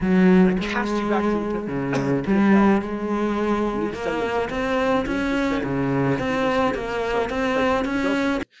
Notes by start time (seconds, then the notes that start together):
0.01 F#3
0.59 G#3
1.67 C#3
2.27 G3
2.81 G#3
3.93 A#3
4.49 C4
5.06 C#4
5.63 C#3
6.18 C4
6.74 A#3
7.29 C4
7.84 C#4